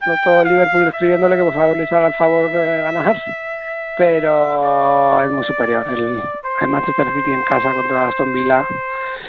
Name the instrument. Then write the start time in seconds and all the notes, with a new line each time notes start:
trumpet
0.00 G5
0.44 F5
0.92 E5
4.62 D5
6.43 C5